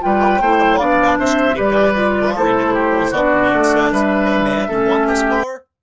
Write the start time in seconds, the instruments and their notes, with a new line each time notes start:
0.00 bassoon G3, clarinet F4, oboe B4, flute G5
0.40 bassoon A3, clarinet E4, oboe C5
0.77 bassoon B3, clarinet D4, oboe D5, flute F5
1.18 bassoon C4, oboe C5, flute E5
1.54 bassoon G3, clarinet G4, oboe B4, flute D5
1.94 clarinet F4
2.35 bassoon A3, clarinet E4, oboe A4, flute C5
2.74 oboe G4
3.10 bassoon B3, clarinet D4, oboe F#4, flute D5
3.53 bassoon A3
3.91 bassoon G3, oboe B4, flute E5
4.68 bassoon A3, clarinet C#4, oboe A4
5.07 oboe G4